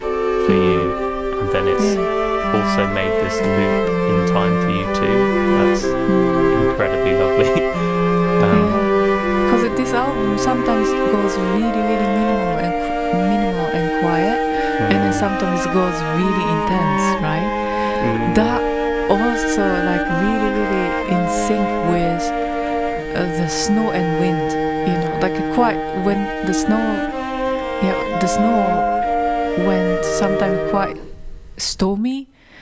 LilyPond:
<<
  \new Staff \with { instrumentName = "flute" } { \time 4/4 \tempo 4 = 62 d''2 e''2 | d''2 c''4 e''4 | d''2 c''2 | f''2 g''2~ |
g''16 gis''8 ais''4 gis''2 g''16~ | g''4.~ g''16 f''2 g''16~ | g''1~ | g''4 f''4. dis''4. | }
  \new Staff \with { instrumentName = "viola" } { \time 4/4 a'4 g'4 d''4 c''4~ | c''4 b'4 g'4 c''4~ | c''4 b'4 g'2 | c''4 ais'2~ ais'8. dis''16~ |
dis''4~ dis''16 cis''8 c''4 ais'4~ ais'16~ | ais'8. c''2 ais'4~ ais'16~ | ais'1 | c''2 ais'2 | }
  \new Staff \with { instrumentName = "viola" } { \time 4/4 fis'4 g'2 a'4~ | a'4 g'8 f'8 e'4 g'4 | gis'4 g'8 f'8 dis'2~ | dis'4 d'4 dis'2~ |
dis'2~ dis'8. d'4 dis'16~ | dis'2~ dis'8. d'4 dis'16~ | dis'1~ | dis'2 d'4 g'4 | }
  \new Staff \with { instrumentName = "cello" } { \time 4/4 c'4. b8 a8 g8 a8 g8 | f4 g4 c4 c'4 | f4 g4 c4 c'8 ais8 | a4 ais4 dis'4 d'8. c'16~ |
c'16 ais8 gis8 g8 gis4 ais4 dis'16~ | dis'16 d'8 c'8 ais8 gis4 ais4 dis16~ | dis2. dis'8 d'8 | c'8 ais8 gis4 ais4 dis4 | }
>>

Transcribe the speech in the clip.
for Mm. you, and then it's yeah also made this loop in time for you too. That's mm. incredibly lovely. um, yeah because this album sometimes goes really really minimal and qu- minimal and quiet and then mm, sometimes it goes really intense right? Mm, that also like really really in sync with uh, the snow and wind you know? Like quite when the snow yeah the snow went sometimes quite stormy.